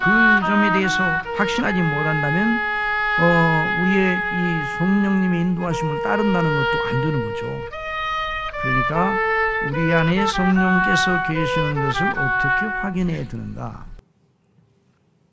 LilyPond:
\new Staff \with { instrumentName = "oboe" } { \time 4/4 \tempo 4 = 148 fis'4 dis'4 fis'4 ais'4 | gis'1~ | gis'1~ | gis'2 ais'2~ |
ais'2. dis''4~ | dis''4 d''4 a'2 | b'4 a'8 g'8 fis'2 | b'4 a'8 g'8 fis'2 | }